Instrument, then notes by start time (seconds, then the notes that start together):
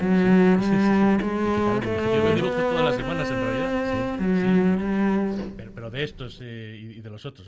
cello
0.00 F#3
0.59 G3
1.21 G#3
1.84 A3
2.38 B3
3.01 C4
4.18 F#3
4.78 G3